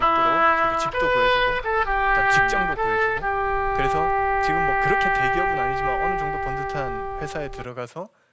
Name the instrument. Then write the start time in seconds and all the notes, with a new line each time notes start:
oboe
0.00 E4
0.93 B4
1.63 A4
1.85 G4
2.76 A4
3.21 G4